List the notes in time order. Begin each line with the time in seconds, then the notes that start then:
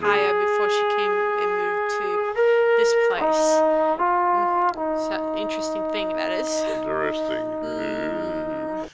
0.02 G#4
2.35 A#4
3.20 D#4
3.98 F4
4.75 D#4